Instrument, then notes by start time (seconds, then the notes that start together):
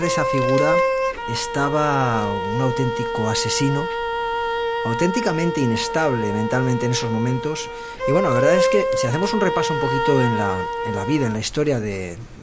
violin
0.00 C5
1.16 A#4
7.99 C5
9.09 A#4